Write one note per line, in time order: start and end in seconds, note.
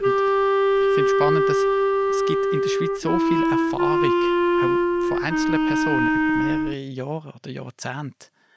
0.00 3.00 G4
3.02 3.75 E4
3.75 5.25 F4
5.26 6.74 D#4